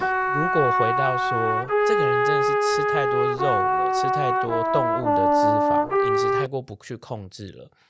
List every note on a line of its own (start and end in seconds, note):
0.00 1.67 F#4
1.68 3.37 G#4
3.38 4.48 F#4
4.48 5.03 E4
5.03 5.87 D4
5.90 6.46 G4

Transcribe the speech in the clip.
如果回到说，这个人真的是吃太多肉了，吃太多动物的脂肪，饮食太过不去控制了。